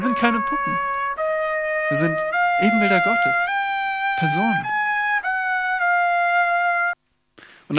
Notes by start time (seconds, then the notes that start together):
0.00 C#5
1.17 D#5
2.32 F5
3.47 G5
4.63 G#5
5.23 F#5
5.80 F5